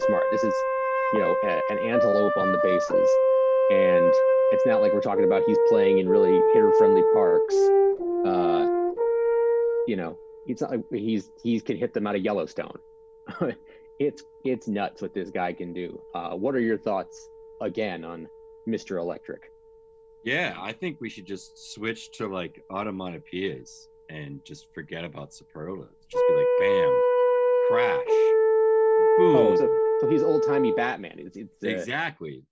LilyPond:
\new Staff \with { instrumentName = "horn" } { \time 4/4 \tempo 4 = 62 c''2 d''4 c''4~ | c''4~ c''16 ais'4 a'4. g'16~ | g'16 f'4 ais'4 a'4.~ a'16~ | a'1~ |
a'1~ | a'1~ | a'2. b'4~ | b'4 a'2. | }